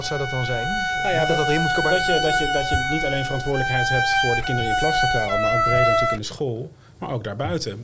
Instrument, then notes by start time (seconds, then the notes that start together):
violin
0.00 F#5
3.53 G5
4.44 F#5
5.29 E5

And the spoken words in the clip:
Wat zou dat dan zijn? Nou ja, dat, dat, dat erin moet komen. Dat je, dat, je, dat je niet alleen verantwoordelijkheid hebt voor de kinderen in je klaslokaal, maar ook breder natuurlijk in de school, maar ook daarbuiten.